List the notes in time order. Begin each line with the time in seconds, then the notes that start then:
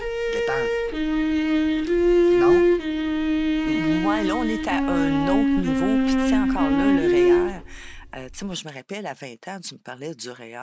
0.00 A#4
0.92 D#4
1.87 F4
2.79 D#4
4.68 C#4
5.63 C4
6.56 C#4
7.01 F4